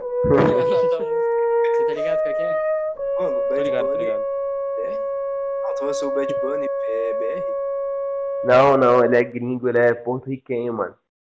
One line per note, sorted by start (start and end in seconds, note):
0.00 0.98 B4
0.98 1.96 A#4
1.96 2.94 D#5
2.96 9.32 C#5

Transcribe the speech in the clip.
É o nome da música. Você tá ligado qual que é? Mano, Tô Bad ligado, tô Bunny ligado. BR? Não, então vai ser o Bad Bunny é BR? Não, não, ele é gringo, ele é porto-riquenho, mano.